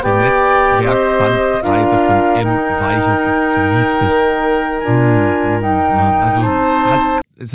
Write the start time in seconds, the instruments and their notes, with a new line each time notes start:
0.00 bassoon B3, clarinet G4, oboe D5, flute G5
0.81 bassoon C4, oboe C5, flute D#5
1.62 bassoon D4, clarinet F4, oboe A#4, flute F5
2.42 bassoon D#4, clarinet D#4, flute G5
4.06 bassoon D#3
4.79 bassoon D4, clarinet F4, flute G#5
5.60 bassoon D#4, clarinet D#4, flute G5
6.41 bassoon C4, oboe C5, flute A5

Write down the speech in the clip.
die Netzwerkbandbreite von M Weichert ist zu niedrig. ja, also es hat, es